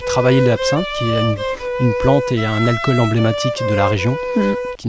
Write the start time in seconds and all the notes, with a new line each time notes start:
0.00 B4
0.56 C5
0.76 D5
1.36 C5
1.59 B4
2.36 E5
3.16 D5
3.56 C5
3.97 B4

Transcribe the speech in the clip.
travailler l'absinthe, qui est une, une plante et un alcool emblématique de la région, Mm. qui